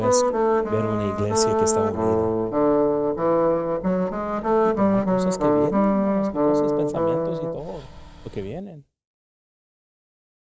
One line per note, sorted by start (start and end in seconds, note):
0.00 0.32 B3
0.32 0.63 A3
0.63 1.27 G#3
1.29 1.92 A3
1.93 2.50 A2
2.50 3.13 D3
3.16 3.79 E3
3.83 4.10 F#3
4.10 4.41 G#3
4.42 4.74 A3
4.75 5.05 G3
5.05 5.37 F#3
5.38 5.70 D3
5.70 6.32 G3
6.32 6.92 D3
6.92 7.56 E3